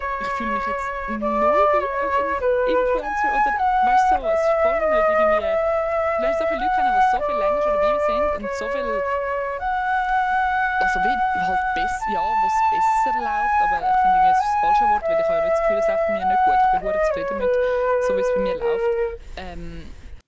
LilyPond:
\new Staff \with { instrumentName = "flute" } { \time 4/4 \tempo 4 = 100 cis''2 d''4 cis''4 | b'4 gis''4 fis''4 e''4 | dis''4 e''2 fis''4 | d''2 cis''2 |
fis''1 | a''2 gis''4 fis''4 | gis''4 e''2 fis''4 | dis''8 cis''8 b'2 ais'4 | }